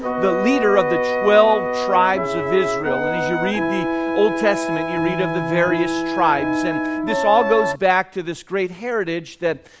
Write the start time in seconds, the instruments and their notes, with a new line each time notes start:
0.00 tuba B3, trombone F#4, horn B4, trumpet D#5
2.13 tuba C#4, trombone E4, horn G#4, trumpet E5
2.83 tuba B3, trombone D#4, horn B4, trumpet F#5
3.51 tuba E4, trombone E4, trumpet G#5
4.94 tuba E3
5.66 tuba E4
6.37 tuba D#4
7.05 tuba C#4, horn C#5, trumpet A5